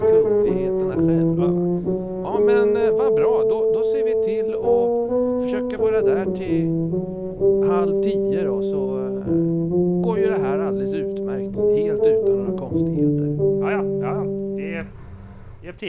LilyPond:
\new Staff \with { instrumentName = "tuba" } { \time 4/4 \tempo 4 = 130 a8 gis8 fis4 e4 f4 | fis4 gis4 a2~ | a2 ais4 b4~ | b8 a8 g8 fis8 e4 fis4 |
g1 | e4 f4 g2~ | g4 gis4 a8 g8 fis8 e8 | d4 g2. | }